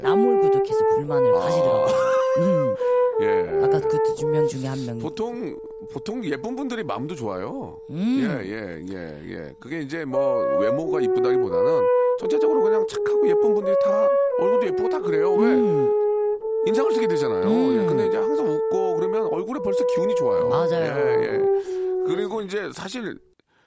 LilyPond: \new Staff \with { instrumentName = "horn" } { \time 4/4 \tempo 4 = 86 g'4 a'8 b'8 c''2 | b'8 a'8 g'8 a'8 ais'8 a'4.~ | a'1~ | a'2~ a'8 cis''4 fis'8~ |
fis'8 b'4 a'4 gis'4 cis''8~ | cis''8 b'8 fis'8 gis'2 a'8~ | a'1 | b'2 a'8 g'8 fis'4 | }